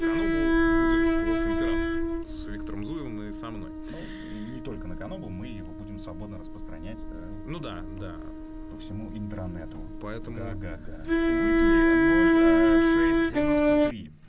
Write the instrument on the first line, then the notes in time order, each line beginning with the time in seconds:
viola
0.00 E4
2.22 D#4
11.08 E4
13.34 D4